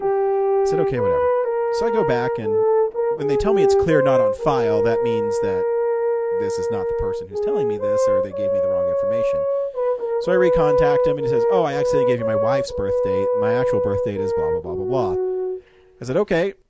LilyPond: \new Staff \with { instrumentName = "horn" } { \time 4/4 \tempo 4 = 123 g'2 b'4 ais'4~ | ais'4 a'4 ais'8 gis'8 g'4 | c''4 ais'2.~ | ais'2. gis'4 |
c''4 cis''2. | b'8 ais'8 b'2 ais'4 | b'4 cis''4 b'2~ | b'4 ais'4 fis'2 | }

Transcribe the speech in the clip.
I said, okay, whatever. So I go back, and when they tell me it's clear not on file, that means that this is not the person who's telling me this, or they gave me the wrong information. So I recontact him, and he says, oh, I accidentally gave you my wife's birth date. My actual birth date is blah blah blah blah blah. I said, okay.